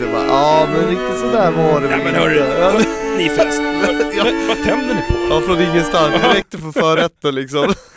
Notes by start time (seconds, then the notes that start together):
0.00 C#4 E4 G#4 E5
0.48 A3 C#4 F#4
0.70 F#3 A3
0.92 B3 D#5
1.16 B2
1.38 E3 G#4 E5
1.81 A3 C#4 A4
2.08 G#3 B3
2.31 A3 C#4
2.53 B3 D4
2.75 C#4 E4
2.99 A3 C#4
3.20 D4 F#5
4.10 E4 A5
4.16 C#4
4.57 D4
4.85 E4
5.05 A#3 F4 D5
5.51 E4 G5
5.74 D4
5.95 A3 E4 C#5